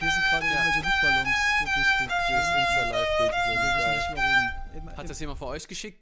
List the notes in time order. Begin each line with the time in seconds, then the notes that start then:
0.00 G5
0.41 G#5
0.83 G5
1.24 G#5
1.65 G5
2.09 F5
2.92 D#5
3.32 F5
4.16 G5